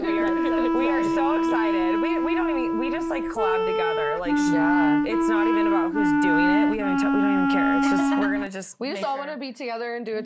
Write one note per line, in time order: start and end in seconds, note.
0.00 3.35 E4
3.35 4.19 A4
4.25 5.07 D4
5.07 5.91 E4
5.91 6.75 D4
6.76 8.45 C#4